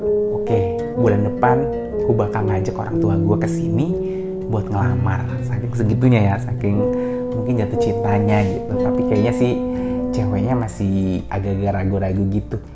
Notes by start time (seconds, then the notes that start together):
0.00 G#3
0.46 A#3
0.94 B3
1.43 A#3
1.90 G#3
2.39 F#3
2.89 E3
3.86 F#3
4.79 B2
6.75 B3
7.73 A#3
8.71 B3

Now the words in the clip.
oke okay, bulan depan aku bakal ngajak orang tua gue ke sini buat ngelamar. Saking segitunya ya saking mungkin jatuh cintanya gitu. Tapi kayaknya sih ceweknya masih agak-agak ragu-ragu gitu.